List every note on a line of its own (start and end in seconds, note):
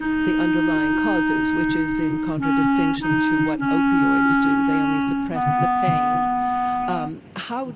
0.00 2.36 D#4
2.38 2.97 C#4
2.99 3.57 D#4
3.57 5.32 C#4
5.32 7.10 B3